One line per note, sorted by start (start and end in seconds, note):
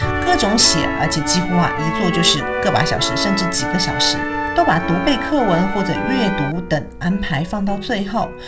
0.00 0.58 D4
0.00 0.59 F#4
0.00 1.48 A4
0.00 0.60 D5
0.59 1.17 C#4
0.59 1.18 E4
0.59 1.17 E5
1.17 1.76 D4
1.17 1.48 D4
1.17 1.76 F#5
1.48 2.07 A4
1.48 1.79 D5
1.76 2.35 A3
1.76 2.38 C#5
1.76 2.36 E5
2.07 2.37 G4
2.35 2.94 B3
2.35 2.93 F#4
2.35 2.95 B4
2.35 2.97 D5
2.93 3.56 C#4
2.93 3.53 E4
2.93 5.92 A4
2.93 3.57 E5
3.56 4.75 D4
3.56 4.16 F#5
4.16 4.72 A5
4.72 5.35 C#4
4.72 5.35 E4
4.72 5.32 G5
5.35 5.95 D4
5.35 6.52 D4
5.35 5.95 F#5
5.93 6.52 G3
5.93 6.52 B4
5.93 6.52 G5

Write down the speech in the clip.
各种写，而且几乎啊一做就是个把小时，甚至几个小时，都把读背课文或者阅读等安排放到最后。